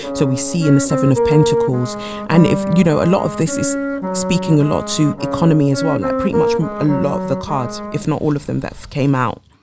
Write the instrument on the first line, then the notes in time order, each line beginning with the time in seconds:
bassoon
0.00 C#3
0.59 C#4
0.88 C4
1.14 A#3
1.70 G#3
2.29 G3
2.86 G#3
3.46 C#4
4.01 F#3
4.58 G#3
5.16 C#3
5.71 C#4
6.01 C4
6.31 A#3
6.59 G#3
6.86 F#3
7.46 G#3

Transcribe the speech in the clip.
So we see in the Seven of Pentacles. And if, you know, a lot of this is speaking a lot to economy as well, like pretty much a lot of the cards, if not all of them that came out,